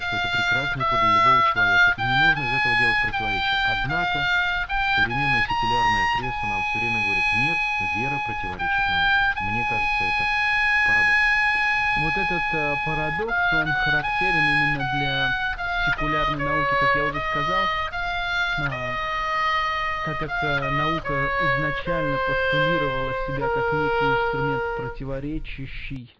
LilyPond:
\new Staff \with { instrumentName = "oboe" } { \time 4/4 \tempo 4 = 77 f''4 e''4 f''8 g''8 gis''4 | g''4 f''4 g''8 gis''8 ais''4 | gis''2. g''4 | gis''1~ |
gis''4 f''8 fis''8 gis''4 fis''4 | f''8 dis''8 cis''4 dis''4 f''4 | dis''2 f''8 dis''8 cis''4 | c''2 ais'2 | }